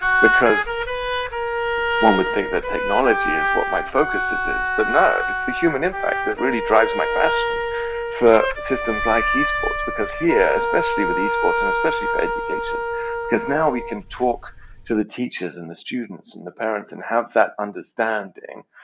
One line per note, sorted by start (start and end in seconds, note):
0.00 0.43 F#4
0.43 0.65 G#4
0.65 0.85 A#4
0.85 1.29 B4
1.31 2.62 A#4
2.62 3.03 B4
3.03 3.91 G4
3.95 5.91 F#4
5.91 6.35 G4
6.36 8.32 A#4
8.32 8.54 C5
8.55 10.27 D5
10.27 14.00 A#4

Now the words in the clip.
because one would think that technology is what my focus is, is, but no, it's the human impact that really drives my passion for systems like esports. Because here, especially with esports and especially for education, because now we can talk to the teachers and the students and the parents and have that understanding